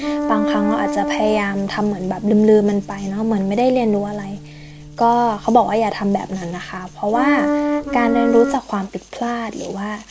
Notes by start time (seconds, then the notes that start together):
0.00 D4
1.41 D3
7.11 D4
7.84 C#4